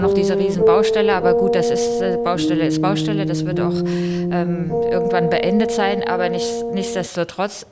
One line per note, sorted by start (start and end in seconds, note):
0.00 0.57 G3
0.58 1.17 A3
1.20 2.34 A#3
2.34 3.50 D#3
3.50 4.68 F3
4.69 7.04 A#3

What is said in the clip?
noch diese riesen Baustelle, aber gut, das ist äh, Baustelle ist Baustelle. Das wird auch ähm, irgendwann beendet sein. Aber nicht, nichtsdestotrotz,